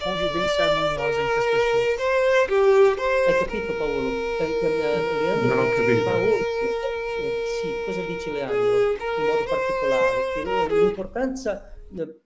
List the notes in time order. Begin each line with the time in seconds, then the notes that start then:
0.00 D5
0.97 A#4
1.98 C5
2.49 G4
2.97 C5
3.48 A#4
8.46 G#4
8.99 A#4
9.46 C5
10.45 A#4
10.70 G#4